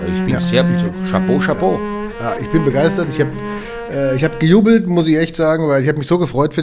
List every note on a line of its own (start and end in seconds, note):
0.00 0.30 F#3
0.32 0.91 F3
0.91 1.51 F#3
1.52 2.11 G#3
2.11 2.40 A#3
2.40 2.70 G#3
2.72 3.02 G3
3.05 3.32 D#3
3.32 3.62 G#3
3.62 3.92 A#3
3.94 4.21 C#4
4.21 4.51 A#3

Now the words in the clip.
Ich bin Ja, sehr. Chapeau, Chapeau. Ja, ich bin begeistert. Ich habe äh, ich hab gejubelt, muss ich echt sagen, weil ich habe mich so gefreut für